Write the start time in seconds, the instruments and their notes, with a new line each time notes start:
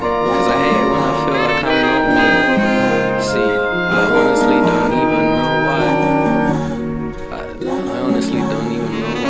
0.00 tuba A#3, trombone F4, saxophone D5, oboe A#5
1.61 tuba D#4, trombone D#4, saxophone A#4, oboe G5
2.04 tuba D4
2.46 tuba C4, saxophone C5
2.86 tuba A#3
3.27 tuba G#3, oboe F5
3.71 tuba F3
4.08 tuba A#3, trombone D4, saxophone A#4
4.90 tuba D#3, trombone D#4, oboe G5
5.76 trombone D4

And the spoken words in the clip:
Cause I hate it when I feel like I'm not me. See, I honestly don't even know why. I, I honestly don't even know